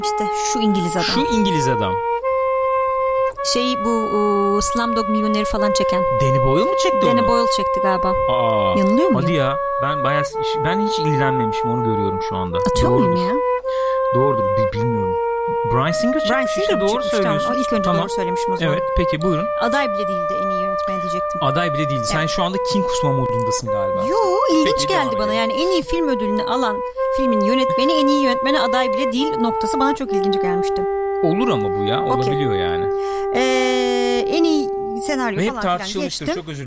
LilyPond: \new Staff \with { instrumentName = "saxophone" } { \time 4/4 \tempo 4 = 54 gis'4 ais'4 c''4 cis''4~ | cis''4 c''2.~ | c''16 cis''4 a'2 b'8.~ | b'16 c''4 ais'4 dis''4 d''8.~ |
d''16 ais'8 c''8 d''2~ d''8.~ | d''16 b'4 c''2 b'8.~ | b'16 c''2 a'8. g'4~ | g'1 | }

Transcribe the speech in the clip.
işte. Şu İngiliz adam. Şu İngiliz adam. Şey bu uh, Slumdog Milyoneri falan çeken. Danny Boyle mu çekti Danny onu? Boyle çekti galiba. Aa, Yanılıyor muyum? Hadi ya. Ben bayağı ben hiç ilgilenmemişim onu görüyorum şu anda. Atıyor Doğrudur. muyum ya? Doğrudur. Bi- bilmiyorum. Brian Singer çıkmış Brian işte Singer doğru çıkmış, tamam. söylüyorsun. O ilk önce Tamam. doğru söylemişim o zaman. Evet peki buyurun. Aday bile değildi en iyi yönetmen diyecektim. Aday bile değildi. Sen şu anda King kusma modundasın galiba. Yo ilginç Peki, geldi bana. edelim. Yani en iyi film ödülünü alan filmin yönetmeni en iyi yönetmene aday bile değil noktası bana çok ilginç gelmişti. Olur ama bu ya. Olabiliyor yani. Ee, en iyi senaryo Ve falan hep tartışılmıştır. geçtim. Çok özür